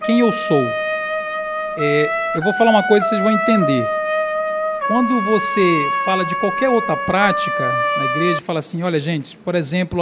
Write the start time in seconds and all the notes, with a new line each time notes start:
0.01 D#5
1.78 E5
2.40 F#5
3.01 E5
3.61 D#5
4.81 C#5
7.19 D5